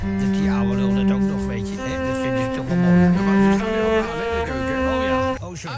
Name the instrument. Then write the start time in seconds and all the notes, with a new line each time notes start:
cello
0.02 G3
1.77 C4
2.69 F3
3.15 G3
3.59 A3
4.05 A#3
4.47 C4